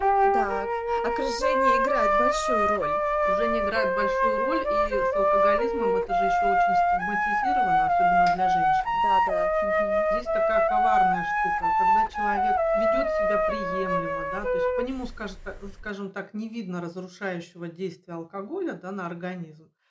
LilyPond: \new Staff \with { instrumentName = "flute" } { \time 4/4 \tempo 4 = 129 g'4 ais'2 c''4 | d''4 dis''4 d''2 | c''2 d''8 c''8 d''4 | ais'4 f''2 gis''4 |
fis''4 f''4 fis''4 ais''4 | dis''2 e''4 fis''4 | gis''4 a''4 gis''8 fis''8 e''4 | dis''4 cis''2 b'4 | }